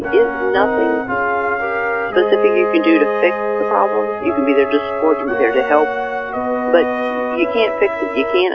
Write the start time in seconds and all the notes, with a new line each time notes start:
0.00 A#3 C#4 A#4 F#5
0.53 C4 D#4
1.06 C#4 F4 G#4 F5
1.59 G4 A#4
2.09 G#3 G#4 C5 D#5
4.20 C#4 C#5 E5
5.27 A#3 F#4 F#5
6.32 B3 B4 D#5
7.36 C#4 E4 E5
7.95 A#4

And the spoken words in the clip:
is nothing specific you can do to fix the problem. You can be there to support, you can be there to help, but you can't fix it. You can't